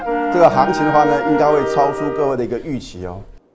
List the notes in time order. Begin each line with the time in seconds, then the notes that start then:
0.00 A#3 D4 A#4 F5
0.29 G#3
0.48 G3 D#4 G5
0.75 G#3
0.97 A#3 F5
1.19 D4
1.43 D#3 G4 D#5